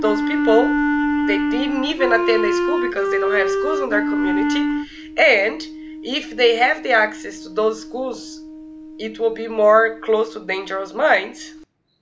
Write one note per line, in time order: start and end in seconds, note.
0.00 1.94 D4
1.97 2.93 F4
2.93 3.88 G4
3.88 4.84 D4
4.84 11.62 D#4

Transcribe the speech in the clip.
those people they didn't even attend a school because they don't have schools in their community, and if they have the access to those schools, it will be more close to dangerous minds,